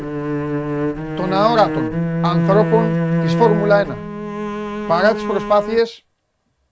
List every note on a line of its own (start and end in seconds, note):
0.00 0.95 D3
0.95 1.91 D#3
1.91 3.84 E3
3.84 5.78 G#3